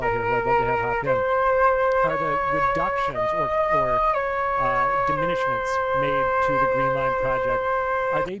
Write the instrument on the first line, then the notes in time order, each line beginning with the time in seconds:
flute
0.01 A#4
1.05 C5
2.08 C#5
3.13 D#5
4.14 C#5
5.17 C5